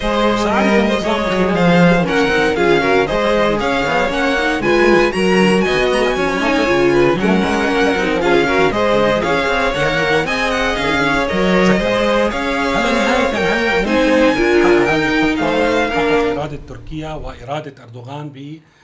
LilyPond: <<
  \new Staff \with { instrumentName = "violin" } { \time 4/4 \tempo 4 = 117 dis''2. f''4 | fis''4 f''4 dis''4 f''4 | fis''4 gis''4 ais''4 gis''8 ais''16 gis''16~ | gis''2 fis''2 |
f''4 dis''4 f''4 fis''4 | gis''8 fis''8 f''4 dis''2 | f''2 g''4 gis''4~ | gis''4 g''4 f''2 | }
  \new Staff \with { instrumentName = "violin" } { \time 4/4 c''4 ais'8. c''16 cis''4 c''4 | ais'4 gis'8 ais'8 c''4 cis''4~ | cis''4 b'4 ais'4 dis''4 | cis''4. b'8 ais'2 |
gis'8 ais'8 c''4 cis''2 | dis''4. cis''4. c''4 | cis''2. c''4 | ais'2 c''4 ais'4 | }
  \new Staff \with { instrumentName = "viola" } { \time 4/4 gis'4 ais'4 gis'2 | cis'8 dis'8 f'8 fis'8 gis'2 | cis'8 dis'8 f'4 fis'2~ | fis'8 dis'8 f'4 cis'4. dis'8 |
f'8 fis'8 gis'2 ais'4 | gis'2 ais'4 gis'4~ | gis'2 ais'4 dis'4 | f'4 dis'2 d'4 | }
  \new Staff \with { instrumentName = "cello" } { \time 4/4 gis4 g4 gis8 fis8 f4 | ais8 c'8 cis'4 gis4 cis'8 b8 | ais4 gis4 fis4 b4 | cis'4 cis4 fis8 gis8 ais8 c'8 |
cis'4 gis4 cis'8 c'8 ais4 | c'4 cis'4 fis4 gis4 | cis'4 c'4 ais4 c'4 | d'4 dis'4 a4 ais4 | }
>>